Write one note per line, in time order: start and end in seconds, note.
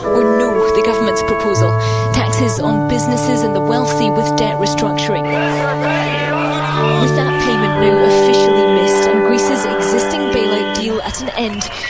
0.00 0.51 G#3
0.00 2.58 E4
0.00 0.51 B4
0.00 0.54 D5
0.51 1.54 A3
0.51 6.71 A4
0.51 2.60 C#5
1.54 2.57 A2
2.57 7.74 D3
2.57 6.72 D4
2.57 6.74 F#5
6.73 7.24 A3
6.73 7.73 F#4
6.73 7.75 D5
7.24 10.86 D4
7.73 10.88 G3
7.73 10.84 G4
7.73 10.86 B4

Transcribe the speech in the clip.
or no, the government's proposal. Taxes on businesses and the wealthy with debt restructuring. With that payment now officially missed and Greece's existing bailout deal at an end,